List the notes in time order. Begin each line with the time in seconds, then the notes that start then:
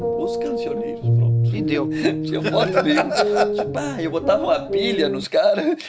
0.00 A#3
1.02 A#2
1.55 D#3
2.62 F#3
3.15 G#3
3.65 C#3
4.21 C#4
4.68 G3